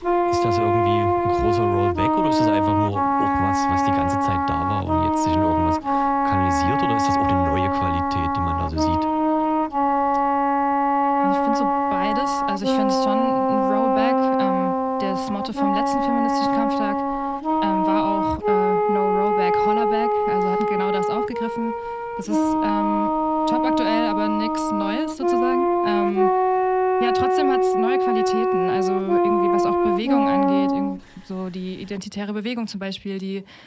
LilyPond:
\new Staff \with { instrumentName = "saxophone" } { \time 4/4 \tempo 4 = 62 f'2 dis'4 cis'4~ | cis'4 dis'4 cis'2~ | cis'4 dis'4 cis'2~ | cis'4 c'2. |
cis'2 dis'4 gis'4~ | gis'2 ais'4 dis'4~ | dis'2 f'4 fis'4~ | fis'2 f'4 cis'4 | }